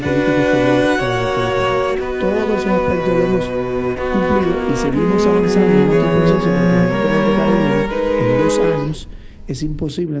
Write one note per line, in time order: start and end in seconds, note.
0.00 0.98 D4
0.00 3.94 F#4
0.00 0.98 B4
0.00 1.98 F#5
0.98 1.96 A#3
0.98 1.97 C#5
1.98 2.98 B3
1.98 3.97 B4
1.98 5.91 D#5
2.99 3.97 B2
3.94 6.89 B3
3.94 4.43 B3
3.94 4.94 F#4
4.43 4.93 A#3
4.94 5.43 G#3
4.94 6.90 G#4
5.45 5.90 F#3
5.90 6.39 E3
5.90 7.87 C#5
6.42 6.89 F3
6.89 7.87 G3
6.89 7.87 A#3
6.89 8.37 A#4
7.87 8.86 G#3
7.87 8.89 D#4
7.87 8.88 B4
8.37 8.86 G#4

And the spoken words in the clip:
política exterior de la República Dominicana. Todos esos aspectos lo hemos cumplido y seguimos avanzando en otro proceso porque evidentemente Carolina, en dos años es imposible